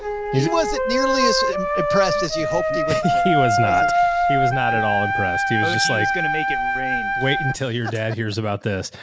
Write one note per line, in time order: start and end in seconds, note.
0.00 0.75 G#4
0.75 1.51 C5
1.51 2.27 D5
2.29 3.02 D#5
3.02 4.50 F5
4.50 7.54 G5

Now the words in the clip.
and he wasn't nearly as impressed as you hoped he would. have been. he was not. He was not at all impressed. He was Oh, just like, was going to make it rain. wait until your dad hears about this.